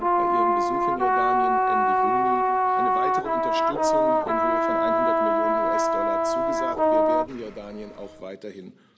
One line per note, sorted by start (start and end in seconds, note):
0.00 0.99 F4
0.99 3.24 F#4
3.24 3.75 E4
3.75 4.26 D#4
4.27 6.77 E4
6.77 7.27 D#4